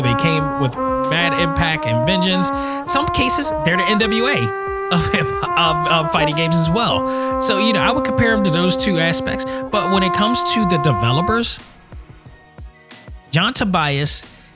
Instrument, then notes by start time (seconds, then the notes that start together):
trombone
0.00 C#4
0.75 C4
1.18 C#4
1.73 D#4
2.29 C#4
2.86 F4
3.43 D#4
3.72 F4
4.01 G4
5.44 F4
6.01 E4
6.18 D4
6.30 E4
6.87 C4
9.71 F4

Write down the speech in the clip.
They came with mad impact and vengeance. Some cases they're the NWA of hip of, of fighting games as well. So you know I would compare them to those two aspects. But when it comes to the developers, John Tobias